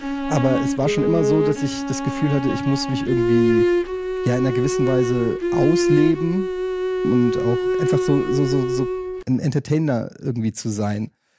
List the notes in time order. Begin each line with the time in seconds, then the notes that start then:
0.00 C#4
0.81 G#3
1.55 C#4
3.07 F4
3.85 F#4
5.41 F4
6.13 F#4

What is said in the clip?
Aber es war schon immer so, dass ich das Gefühl hatte, ich muss mich irgendwie ja in einer gewissen Weise ausleben und auch einfach so, so, so, so ein Entertainer irgendwie zu sein.